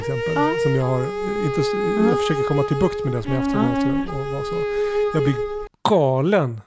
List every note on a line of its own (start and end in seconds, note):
0.00 0.80 A#4
0.80 3.23 G#4
3.24 4.05 C#4
4.07 5.67 G#4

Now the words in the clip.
exempel. Ja. Som jag har, inte, jag försöker komma till bukt med det som jag haft Ja. tendens att att vara så. Jag blir galen